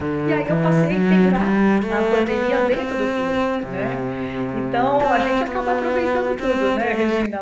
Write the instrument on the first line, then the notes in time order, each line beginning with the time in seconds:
cello
0.00 D3
0.49 E3
0.90 F#3
1.36 G3
1.82 A3
2.27 B3
2.74 C4
3.63 C3
5.03 C4
5.46 B3
6.39 C4
6.80 A3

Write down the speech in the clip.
E aí eu passei a integrar a pandemia dentro do filme, né? Então a gente acaba aproveitando tudo, né, Regina?